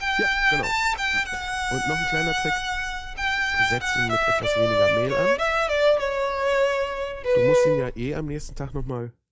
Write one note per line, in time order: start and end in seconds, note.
0.00 0.63 G5
0.63 0.94 A5
0.97 1.25 G5
1.25 3.15 F#5
3.17 3.80 G5
3.80 4.09 F#5
4.09 4.41 E5
4.43 5.06 D5
5.09 5.38 C#5
5.38 5.68 E5
5.68 5.99 D5
5.99 7.23 C#5
7.23 7.87 B4